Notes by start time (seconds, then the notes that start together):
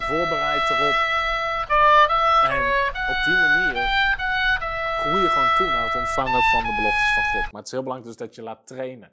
0.00 E5
1.69 D5
2.08 E5
2.49 C#5
2.94 F#5
3.74 G5
4.18 F#5
4.60 E5
6.25 A5
6.64 G#5